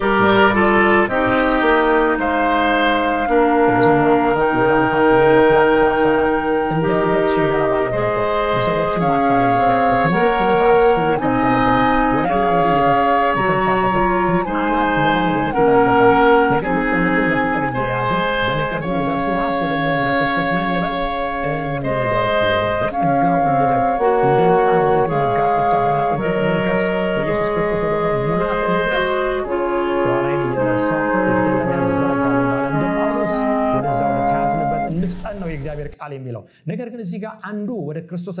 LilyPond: <<
  \new Staff \with { instrumentName = "flute" } { \time 4/4 \tempo 4 = 55 d''4 dis''4 f''2 | g''2~ g''16 dis''4.~ dis''16~ | dis''16 f''4 fis''4 gis''4 f''8.~ | f''16 ais''4 gis''4 fis''4 gis''8.~ |
gis''4~ gis''16 f''2~ f''8. | dis''4 f''4 fis''4 f''4 | dis''2. cis''4 | c''4 cis''4 dis''4 f''4 | }
  \new Staff \with { instrumentName = "oboe" } { \time 4/4 ais'8 a'8 g'4 c''4 ais'4~ | ais'2.~ ais'16 c''8.~ | c''16 cis''2 dis''4 cis''8.~ | cis''4~ cis''16 c''4 ais'4 gis'8.~ |
gis'16 c''4 cis''2~ cis''8. | c''4 cis''2.~ | cis''2 c''4 gis'4~ | gis'1 | }
  \new Staff \with { instrumentName = "clarinet" } { \time 4/4 g'8 f'8 dis'2 d'4 | dis'2~ dis'16 g'4 gis'8.~ | gis'4~ gis'16 ais'4 dis'4 gis'8.~ | gis'16 fis'8 f'8 dis'4 cis'4 dis'8.~ |
dis'16 gis'2.~ gis'8.~ | gis'2 fis'4 gis'4 | ais'4 gis'4. fis'8 f'4 | dis'4 cis'4. c'8 gis4 | }
  \new Staff \with { instrumentName = "bassoon" } { \time 4/4 g4 c'8 ais8 gis4 ais4 | dis2~ dis16 dis'4 gis8.~ | gis16 cis'8 c'8 ais4 c'4 cis'8.~ | cis'16 fis4 gis4 ais4 c'8.~ |
c'16 gis4 cis'2~ cis'8. | gis4 cis'8 c'8 ais4 gis4 | fis4 gis2 cis4 | gis8 fis8 f8 cis8 gis4 cis4 | }
>>